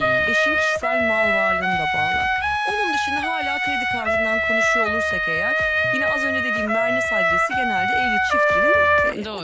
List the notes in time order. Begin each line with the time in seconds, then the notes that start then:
0.00 D#5
0.81 E5
1.61 F#5
2.41 G#5
3.22 F#5
4.04 E5
4.85 D#5
6.68 E5
7.50 F#5
8.30 D5